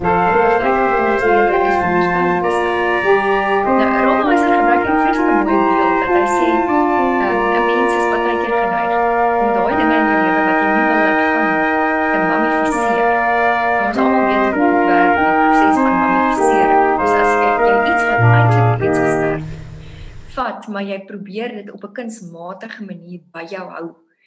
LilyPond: <<
  \new Staff \with { instrumentName = "flute" } { \time 4/4 \tempo 4 = 99 f''4 e''4 f''8 g''8 a''4 | ais''2 dis''4 f''4 | g''8 gis''8 ais''4 a''2 | ais''2 f''2 |
g''1~ | g''4 f''2 dis''4 | f''4 g''4 gis''4 g''4 | f''2. dis''4 | }
  \new Staff \with { instrumentName = "trumpet" } { \time 4/4 c''1 | d''2 c''4 ais'4~ | ais'4 c''2 d''4~ | d''1 |
dis''1~ | dis''4 d''2 c''4 | ais'2 c''4 g'4 | c''4 ais'4. gis'8 g'4 | }
  \new Staff \with { instrumentName = "saxophone" } { \time 4/4 a'4 g'4 f'2~ | f'4 g'2 f'4 | dis'8 f'8 g'4 f'2~ | f'2 ais'2~ |
ais'1~ | ais'2. g'4 | f'4 dis'2.~ | dis'2 d'4 ais4 | }
  \new Staff \with { instrumentName = "tuba" } { \time 4/4 f8 ais8 c'8 ais8 a8 g8 f4 | ais4 g4 c'4 d'4 | dis'4 e'4 f'8 e'8 d'8 c'8 | ais1 |
dis'1~ | dis'4 ais2 c'4 | d'4 dis'4 c'4 ais4 | gis4 ais4 ais,4 dis4 | }
>>